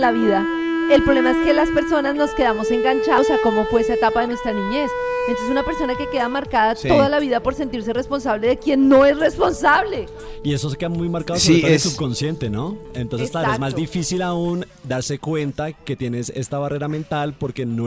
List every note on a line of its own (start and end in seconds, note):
0.00 2.15 E4
2.15 4.30 A4
4.31 6.43 B4
6.43 14.46 A4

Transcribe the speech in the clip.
la vida. El problema es que las personas nos quedamos enganchados a cómo fue esa etapa de nuestra niñez. Entonces una persona que queda marcada Sí. toda la vida por sentirse responsable de quien no es responsable. Y eso se queda muy marcado Sí, en el subconsciente, ¿no? Entonces, claro, es más difícil aún darse cuenta que tienes esta barrera mental porque no